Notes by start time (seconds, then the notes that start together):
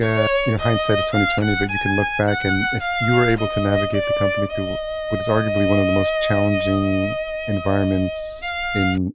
0.02 C#5
0.58 D#5
1.12 F5
1.41 F#5
1.68 G#5
2.27 F#5
2.80 F5
3.38 D#5
3.93 D5
4.49 D#5
8.41 F5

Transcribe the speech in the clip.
uh, you know hindsight is 2020 but you can look back and if you were able to navigate the company through what is arguably one of the most challenging environments in